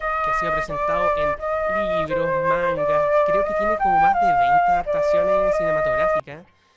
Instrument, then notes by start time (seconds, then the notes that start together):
flute
0.00 D#5
0.68 D5
1.38 D#5
2.09 C5
2.76 D5
3.43 D#5
3.79 G5
4.13 F5
4.85 D5
5.52 D#5